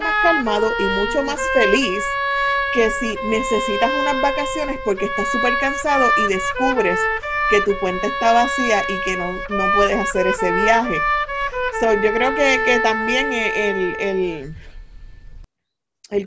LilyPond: \new Staff \with { instrumentName = "oboe" } { \time 4/4 \tempo 4 = 133 gis'4 ais'2 c''4 | cis''2. c''4~ | c''2. cis''4~ | cis''4 d''4 cis''8 b'8 a'4 |
d''4 cis''2.~ | cis''4 d''4 cis''8 b'8 a'4 | d''4 cis''8 b'8 a'2~ | a'1 | }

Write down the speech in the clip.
más calmado y mucho más feliz que si necesitas unas vacaciones porque estás súper cansado y descubres que tu cuenta está vacía y que no, no puedes hacer ese viaje. So, yo creo que, que también el, el el